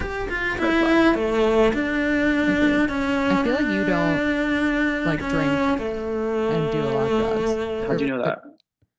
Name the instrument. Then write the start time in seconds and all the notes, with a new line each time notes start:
cello
0.00 G4
0.29 F4
0.58 E4
1.15 A3
1.73 D4
2.88 C#4
3.45 D4
5.20 C#4
5.77 A3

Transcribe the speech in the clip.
Red flag. Agreed. I feel like you don't like drink and do a lot of drugs. How do you know that?